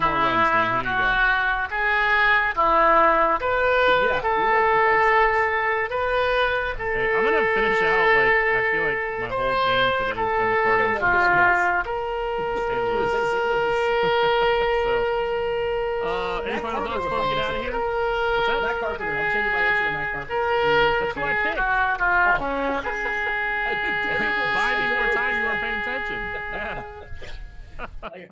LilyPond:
\new Staff \with { instrumentName = "oboe" } { \time 4/4 \tempo 4 = 71 e'4 fis'4 gis'4 e'4 | b'4 a'2 b'4 | a'2. c''4 | a'4 f'4 ais'2~ |
ais'1 | c''4 ais'4. gis'4. | ais'4 gis'8 fis'8 f'8 cis'8 gis'4~ | gis'1 | }